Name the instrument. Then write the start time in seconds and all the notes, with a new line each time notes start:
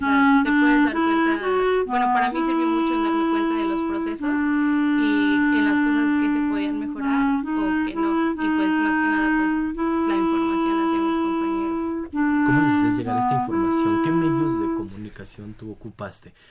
clarinet
0.00 C#4
0.44 D4
0.91 E4
1.40 F#4
1.85 B3
2.32 E4
4.19 D4
6.97 C#4
7.42 D#4
7.92 E4
8.34 D#4
9.74 E4
12.12 D4
13.02 B3
13.47 E4